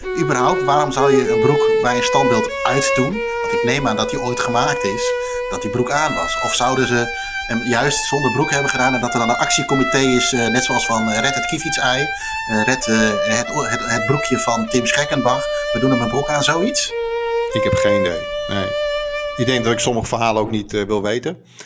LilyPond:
\new Staff \with { instrumentName = "violin" } { \time 4/4 \tempo 4 = 96 fis'4. gis'8 a'4 b'4 | cis''4 ais'4 b'2~ | b'4. e''4 g''4.~ | g''8 a''4 g''4 f''4 e''8 |
f''8 g''4 f''4 g''4 a''8~ | a''8 d''4 e''2 d''8~ | d''2. ais'4 | c''4 d''2. | }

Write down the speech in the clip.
Überhaupt, waarom zou je een broek bij een standbeeld uitdoen? Want ik neem aan dat die ooit gemaakt is, dat die broek aan was. Of zouden ze hem juist zonder broek hebben gedaan en dat er dan een actiecomité is, uh, net zoals van uh, Red het Kievitsei, uh, Red het, het, het, broekje van Tim Schekkenbach. We doen hem een broek aan, zoiets? Ik heb geen idee, nee. Ik denk dat ik sommige verhalen ook niet wil weten.